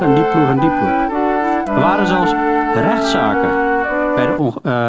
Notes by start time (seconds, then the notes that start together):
0.00 A3 A4 C5 F#5
0.55 B3 D4 B4 G5
0.82 C#4 E4
1.07 D4 F#4 A4 F#5
1.39 E4
1.65 G3 D4 B4 E5
1.95 F#5
2.07 G5
2.19 A3 A4 F#5
2.75 C#4 E5
3.02 G4
3.29 A#3 F#4 F#5
3.83 B3 D4 D5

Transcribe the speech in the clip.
en die ploeg en die ploeg. Er waren zelfs rechtszaken de,